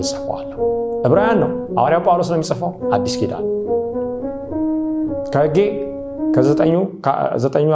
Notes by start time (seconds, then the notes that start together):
0.00 C#4
0.57 A#3
1.14 B3
1.68 F#3
2.80 B3
3.37 G#3
3.67 A#3
3.92 B3
4.21 C#4
4.51 D#4
5.07 C#4
6.18 D#4